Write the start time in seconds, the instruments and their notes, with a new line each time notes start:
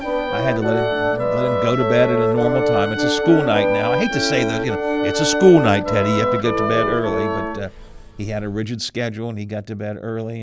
0.00 bassoon B3, horn D4 B4, oboe G5
0.28 horn E4 C#5
0.60 bassoon A3, horn F#4 D5, oboe F#5
0.90 horn D4
1.17 bassoon G#3, horn B4, oboe E5
1.75 bassoon A3, horn A4 C#5
2.34 bassoon D3, horn D5, oboe F#5
2.92 horn D4 A4, bassoon D4
3.24 bassoon C#4
3.50 bassoon B3, horn B4, oboe G5
4.08 bassoon C#4, horn E4 A4
4.65 horn D4, bassoon D4, oboe F#5
5.83 bassoon G#3, horn B4, oboe E5
6.14 horn B3
6.42 bassoon E3, horn E4 A4, oboe D5
6.70 horn G#4
7.01 bassoon A3, horn A4, oboe C#5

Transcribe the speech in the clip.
I had to let him let him go to bed at a normal time. It's a school night now. I hate to say that, you know, it's a school night, Teddy. You have to go to bed early, but uh, he had a rigid schedule and he got to bed early.